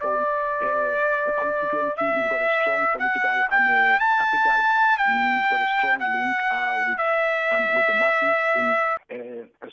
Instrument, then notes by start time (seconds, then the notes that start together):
trumpet
0.00 D5
1.96 E5
2.99 F#5
3.50 G5
4.00 A5
4.98 G5
5.99 F#5
6.97 E5